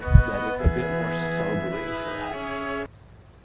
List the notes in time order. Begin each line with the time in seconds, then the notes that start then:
0.00 B3 F#4 D#5
0.57 E3 G#4 E5
1.71 E4 G#4 B4
2.02 D#4
2.32 C#4 C#5